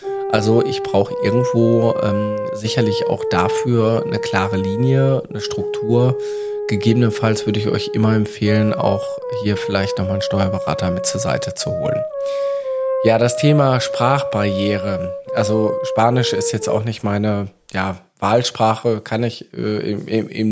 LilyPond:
\new Staff \with { instrumentName = "horn" } { \time 4/4 \tempo 4 = 114 g'2 b'4 c''4~ | c''4 ais'4 a'4 ais'4~ | ais'2 gis'2~ | gis'1 |
cis''4. b'8 ais'8 b'8 cis''4~ | cis''2 dis''4 cis''4 | c''4 dis''4 cis''2~ | cis''4 c''4. ais'4 a'8 | }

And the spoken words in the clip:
Also ich brauche irgendwo ähm, sicherlich auch dafür eine klare Linie, eine Struktur. Gegebenenfalls würde ich euch immer empfehlen, auch hier vielleicht nochmal einen Steuerberater mit zur Seite zu holen. Ja, das Thema Sprachbarriere. Also Spanisch ist jetzt auch nicht meine ja, Wahlsprache, kann ich äh, im, im, im